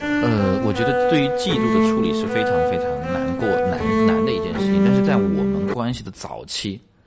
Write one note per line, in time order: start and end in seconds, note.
0.00 0.37 D4
0.37 0.74 C4
0.74 1.50 B3
1.52 2.28 A3
2.28 3.03 B3
3.03 3.40 C4
3.40 3.78 B3
3.79 4.55 A3
4.56 5.70 G3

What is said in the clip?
呃，我觉得对于嫉妒的处理是非常非常难过、难难的一件事情。但是在我们关系的早期，